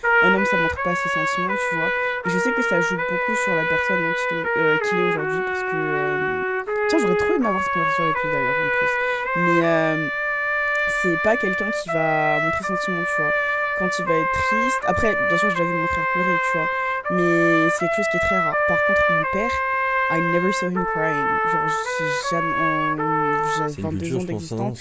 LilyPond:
\new Staff \with { instrumentName = "trumpet" } { \time 4/4 \tempo 4 = 81 ais'8 b'8 cis''4 b'4 ais'4 | b'2 ais'8 gis'8 fis'4~ | fis'4 gis'4 cis''4 b'4~ | b'8 c''8 d''2. |
e''4 d''2 c''4 | d''4 c''2 d''4 | e''4 d''4 c''2 | a'4. b'8 cis''4 a'4 | }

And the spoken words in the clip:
un homme ça montre pas ses sentiments, tu vois. Et je sais que ça joue beaucoup sur la personne dont il, qu'il est aujourd'hui parce que. Tiens, j'aurais trop aimé avoir cette conversation avec lui d'ailleurs en plus. Mais c'est pas quelqu'un qui va montrer sentiment, tu vois. Quand il va être triste. Après, bien sûr, j'ai déjà vu mon frère pleurer, tu vois. Mais c'est quelque chose qui est très rare. Par contre, mon père, I never saw him crying. Genre, j'ai jamais. En... J'ai 22 ans hein. d'existence.